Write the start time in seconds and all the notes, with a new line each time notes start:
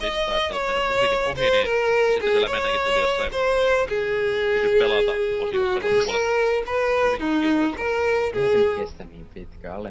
0.00 D#5
0.51 C#5
1.36 C5
1.64 A#4
2.21 G#4
2.46 C#5
3.32 C5
3.88 G#4
5.52 F#4
5.82 G#4
6.07 A#4
6.66 B4
7.19 D#4
7.77 A#4
8.33 G#4